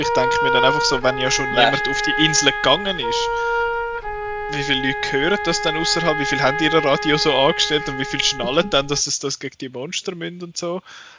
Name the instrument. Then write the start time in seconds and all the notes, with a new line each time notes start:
oboe
0.00 A#4
1.01 G#4
3.00 A#4
4.02 G#4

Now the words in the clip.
Ich denke mir dann einfach so, wenn ja schon ja. jemand auf die Insel gegangen ist, wie viele Leute hören das dann außerhalb, wie viel haben die ihr Radio so angestellt und wie viel schnallen dann, dass es das gegen die Monster münd und so.